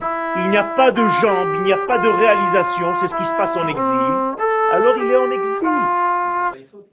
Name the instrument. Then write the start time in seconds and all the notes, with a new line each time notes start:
trombone
0.01 E4
0.95 F4
1.26 G4
1.90 F4
3.11 E4
3.75 C4
4.38 A4
4.98 G4
5.63 F4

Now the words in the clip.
il n'y a pas de jambes, il n'y a pas de réalisation, c'est ce qui se passe en exil, alors il est en exil.